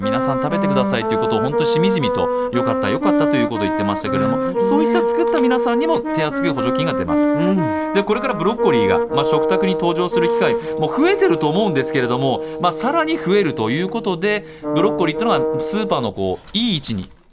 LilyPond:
\new Staff \with { instrumentName = "bassoon" } { \time 4/4 \tempo 4 = 119 c'4 g4 a4 ais4 | b4 c'4 d'4 dis'4 | c'4 ais2. | dis'8 cis'8 c'4 d'4 dis'4 |
gis4 ais4 dis2 | ais4 dis2.~ | dis1~ | dis4 d4 dis2 | }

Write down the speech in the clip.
皆さん食べてくださいということを本当にしみじみとよかったよかったということを言ってましたけれどもそういった作った皆さんにも手厚く補助金が出ます。うん。でこれからブロッコリーが、まあ、食卓に登場する機会も増えてると思うんですけれども、まあ、さらに増えるということでブロッコリーっていうのはスーパーのこういい位置に